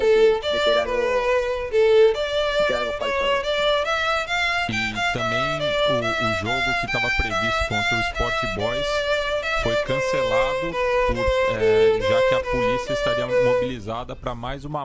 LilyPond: \new Staff \with { instrumentName = "violin" } { \time 4/4 \tempo 4 = 140 a'4 d''4 b'2 | a'4 d''2 cis''4 | d''4 e''4 f''4 g''8 f''8 | e''4 d''4 e''4 f''4 |
g''4 e''4 f''4 e''4 | d''2 e''8 d''8 c''4~ | c''4 b'4 c''4 a'4 | c''4 b'4 d''4 b'4 | }